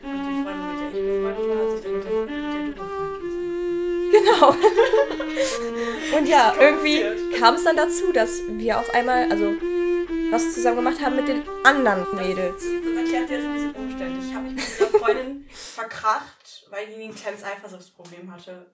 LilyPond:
\new Staff \with { instrumentName = "viola" } { \time 4/4 \tempo 4 = 131 cis'4 d'4 g4 a4 | g8 a8 d'4 g'4 f'4~ | f'2. dis'4 | ais4 dis'8 f'8 g'4 f'4~ |
f'2. ais'4 | e'4 f'4 e'4 f'8 e'8 | d'4 g'2~ g'8 f'8 | e'4 d'4 c'2 | }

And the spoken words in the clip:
Und die Freundin, mit der ich befreundet war, hat sich dann mit der Freundin, mit der du befreundet warst, angefreundet. Genau. und ja, irgendwie kam es dann dazu, dass wir auf einmal, also was zusammen gemacht haben mit den anderen Mädels. Das, das erklärt sie jetzt ein bisschen umständlich. Ich habe mich mit dieser Freundin verkracht, weil die ein kleines Eifersuchtsproblem hatte.